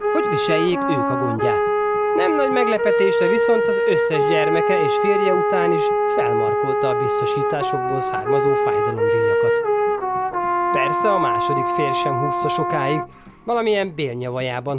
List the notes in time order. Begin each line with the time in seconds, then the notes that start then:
0.00 G#4
0.70 C#4
1.39 G#4
2.77 A#4
4.12 G#4
7.59 F#4
8.25 G#4
8.97 A#4
9.64 G#4
10.00 F#4
10.33 F4